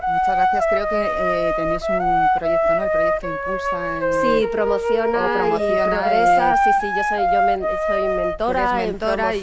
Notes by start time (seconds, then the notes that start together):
0.00 F#5
0.59 E5
0.79 D#5
1.80 E5
1.99 F#5
2.42 E5
2.79 D#5
3.22 C#5
4.00 C5
4.41 A#4
5.20 G#4
5.57 D#5
6.01 F5
6.39 G5
6.79 G#5
7.17 F5
7.60 D#5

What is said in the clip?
muchas gracias. Creo que eh, tenéis un proyecto, ¿no? El proyecto Impulsa. sí, promociona, y progresa. Sí, sí, yo soy, yo soy mentora. Eres mentora y